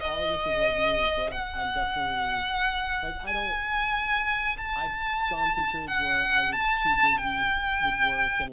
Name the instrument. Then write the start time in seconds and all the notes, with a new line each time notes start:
violin
0.00 D#5
1.31 F#5
3.26 G#5
4.57 A5
5.87 F#5
6.52 A5
7.17 G5